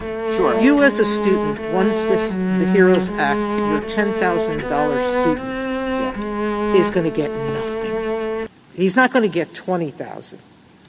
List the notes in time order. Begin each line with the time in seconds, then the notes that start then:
0.00 A3
0.79 G#3
1.57 A3
2.29 F#3
3.07 G#3
3.81 A3
4.62 B3
5.37 C4
6.15 G#3
6.93 A3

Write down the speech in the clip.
Sure. You as a student, once the HEROES Act, your $10,000 student is going to get nothing. He's not going to get $20,000.